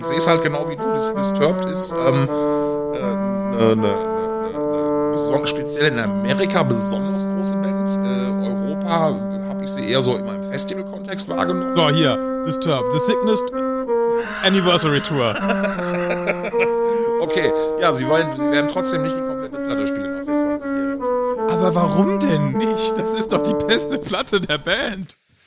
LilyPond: \new Staff \with { instrumentName = "bassoon" } { \time 4/4 \tempo 4 = 80 e4 a8 g8 fis8 e8 d4 | g4 a4 d2 | g1~ | g2. c'4~ |
c'4 b4 c'8 ais8 gis4~ | gis8 g8 f4 ais4 dis4 | dis'8 d'8 c'4 cis'4 d'8 cis'8 | b8 a8 g4 a4 d4 | }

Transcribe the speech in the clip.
Ich sehe es halt genau wie du. Dis Disturbed ist ähm, äh, ne, ne, ne, ne, ne speziell in Amerika besonders große Band. Äh, Europa habe ich sie eher so immer im Festival-Kontext wahrgenommen. So, hier. Disturbed. The Sickness Anniversary Tour. Okay, ja, sie wollen, sie werden trotzdem nicht die komplette Platte spielen auf der 20-jährigen Tour. Aber warum denn nicht? Das ist doch die beste Platte der Band.